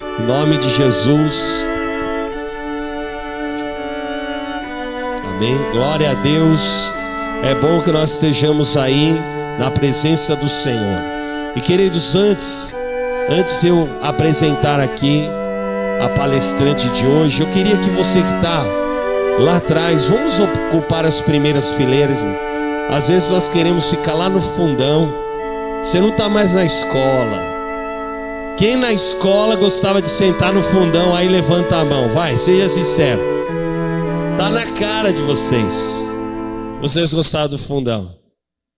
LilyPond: <<
  \new Staff \with { instrumentName = "violin" } { \time 4/4 \tempo 4 = 52 d''4 e''4 fis''2~ | fis''4 e''2 fis''4~ | fis''2. g''4 | fis''4 e''2 fis''8 e''8 |
d''4 e''4 fis''2~ | fis''2 e''2~ | e''4 cis''4 d''4 cis''4 | b'2 a'2 | }
  \new Staff \with { instrumentName = "violin" } { \time 4/4 a'1 | b'2 a'2~ | a'2. b'4 | fis'4 b'2 ais'4 |
b'4 a'2.~ | a'1~ | a'2 b'4 a'4~ | a'4 gis'4 e'2 | }
  \new Staff \with { instrumentName = "viola" } { \time 4/4 fis'4 e'4 d'2~ | d'2 cis'4 d'4~ | d'1~ | d'2 cis'8 b8 cis'4 |
d'8 g'8 fis'8 e'8 d'2~ | d'2 cis'2~ | cis'4 fis'4 e'2 | fis'4 e'8 d'8 c'2 | }
  \new Staff \with { instrumentName = "cello" } { \time 4/4 d'4 cis'4 d'4~ d'16 cis'8. | b8 a8 g4 a4 d4~ | d4 d'4 cis'4 b4 | a4 g2 fis4 |
b4 cis'4 d'2 | d2 a2~ | a2 gis4 a4 | d4 e4 a,2 | }
>>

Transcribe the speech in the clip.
em nome de Jesus. Ela já vai entrar. Amém. Glória a Deus. É bom que nós estejamos aí na presença do Senhor. E queridos, antes, antes de eu apresentar aqui a palestrante de hoje, eu queria que você que está lá atrás, vamos ocupar as primeiras fileiras, irmão. Às vezes nós queremos ficar lá no fundão. Você não está mais na escola. Quem na escola gostava de sentar no fundão, aí levanta a mão, vai, seja sincero. Está na cara de vocês. Vocês gostaram do fundão.